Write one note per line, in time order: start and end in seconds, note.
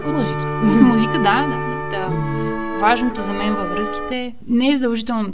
0.00 2.08 D3
0.00 2.09 F#4
0.00 3.62 A4
0.00 2.07 D5
2.08 3.12 A3
2.08 3.13 E4
2.08 3.13 C#5
3.12 4.13 B3
3.12 4.13 D4
3.12 4.13 D5
3.65 4.13 G#4